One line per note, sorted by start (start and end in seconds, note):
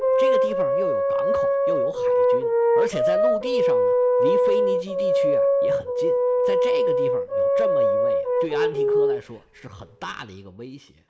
0.00 0.48 C5
0.48 1.93 C#5
1.93 2.41 B4
2.41 2.89 A#4
2.92 3.40 D#5
3.41 4.86 B4
4.86 5.83 C#5
5.85 7.28 B4
7.28 8.24 C#5
8.24 8.48 B4
8.49 8.73 A4
8.73 9.21 G#4